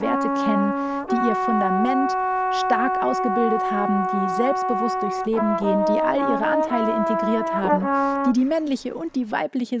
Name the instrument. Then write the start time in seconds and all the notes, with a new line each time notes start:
trombone
0.00 C#4
1.07 F#4
5.36 E4
5.62 D#4
6.15 C#4
6.41 D#4
6.68 E4
7.66 D4
7.80 C#4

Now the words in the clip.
Werte kennen, die ihr Fundament stark ausgebildet haben, die selbstbewusst durchs Leben gehen, die all ihre Anteile integriert haben, die die männliche und die weibliche